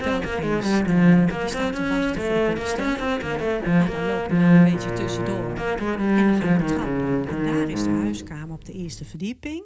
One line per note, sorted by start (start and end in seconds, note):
0.00 0.21 C4
0.24 0.42 A#3
0.42 0.63 G#3
0.63 0.85 G3
0.86 1.29 F3
1.30 1.51 A#3
1.53 1.73 C4
1.73 2.16 C#4
2.17 2.57 A3
2.57 2.78 A#3
2.78 2.99 C#4
2.99 3.20 C4
3.21 3.39 A#3
3.39 3.60 A3
3.66 3.86 F3
3.86 4.29 A#3
4.30 4.73 F3
4.73 5.56 A#2
5.56 5.78 A#3
5.79 5.98 G#3
5.98 6.41 G3
6.42 6.60 F3
6.60 6.81 D#3
6.83 7.26 C#3
7.30 7.72 D#3
7.72 8.15 G#2